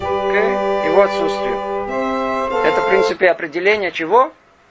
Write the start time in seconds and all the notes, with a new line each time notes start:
0.00 G3 G4 B4 D5
1.85 C4 C5 E5
2.50 B3 A4 F5
2.79 A3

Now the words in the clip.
к его отсутствию. Это, в принципе, определение чего?